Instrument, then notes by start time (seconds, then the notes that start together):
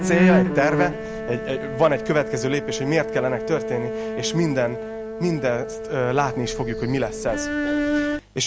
cello
0.00 F#3
0.48 D3
0.91 A3
7.31 D4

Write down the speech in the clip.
célja, egy terve, egy, egy, van egy következő lépés, hogy miért kellene történni, és minden, mindezt ö, látni is fogjuk, hogy mi lesz ez. És